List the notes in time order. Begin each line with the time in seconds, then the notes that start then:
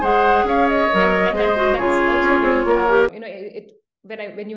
0.00 G#3 G#4 C5 F#5
0.43 C#4 C#5 F5
0.68 D#5
0.92 F#3 A#4
1.32 G#3 G#4 C5
1.56 F#4
1.75 C#3 F4 G#4 C#5
2.22 C#4
2.42 C4
2.65 A#3 A#4
2.88 G4